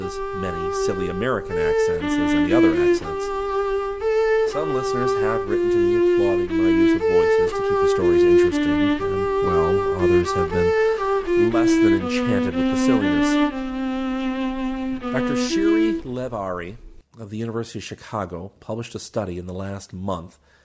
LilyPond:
\new Staff \with { instrumentName = "viola" } { \time 4/4 \tempo 4 = 120 g'2. a'4 | d'4 e'8 f'8 g'2 | a'4 g'2 f'4~ | f'4 e'4 a'4 g'4 |
f'4 d'4 g'2 | f'8 g'8 a'4 g'8 f'8 e'4 | b4 c'4 d'4 c'4~ | c'2 b4 e'4 | }